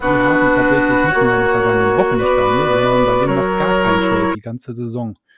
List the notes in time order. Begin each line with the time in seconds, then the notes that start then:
0.00 B3 D4 F#4 B4
1.08 F#4 C#5
1.14 A#3
2.17 B3 B4 D5
3.26 F#3 A#4 C#5
3.83 E4